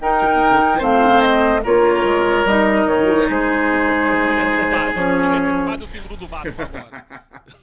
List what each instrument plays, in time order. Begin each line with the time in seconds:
0.00 bassoon D#4, clarinet D#4, oboe A#4, flute G5
0.78 bassoon A3, clarinet C4, oboe C5, flute F5
1.21 flute D#5
1.63 bassoon A#3, clarinet F4, oboe A#4, flute C#5
2.03 bassoon G#3
2.45 bassoon G3, clarinet D#4, flute D#5
2.86 bassoon D#3, flute C#5
3.29 bassoon G#3, oboe G#4, flute C5
4.94 bassoon F3, clarinet C#4, flute C#5